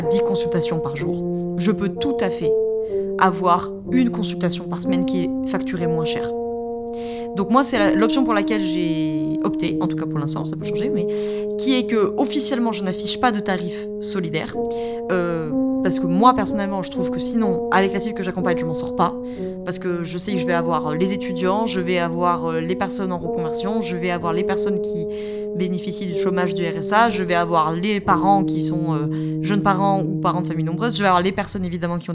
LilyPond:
\new Staff \with { instrumentName = "tuba" } { \time 4/4 \tempo 4 = 62 ais4 f4 ais8 a8 g4 | f4 c'4 ais2 | dis'2 dis4 gis4~ | gis2. ais4 |
c'4 cis'8 b8 ais4 b4 | fis4 b2. | ais4 gis2 g4 | gis4 dis2. | }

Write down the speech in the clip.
10 consultations par jour, je peux tout à fait avoir une consultation par semaine qui est facturée moins cher. Donc moi, c'est l'option pour laquelle j'ai opté, en tout cas pour l'instant, ça peut changer, mais qui est que officiellement, je n'affiche pas de tarif solidaire. Euh, parce que moi, personnellement, je trouve que sinon, avec la cible que j'accompagne, je m'en sors pas. Parce que je sais que je vais avoir les étudiants, je vais avoir euh, les personnes en reconversion, je vais avoir les personnes qui bénéficient du chômage du RSA, je vais avoir les parents qui sont euh, jeunes parents ou parents de famille nombreuses, je vais avoir les personnes évidemment qui ont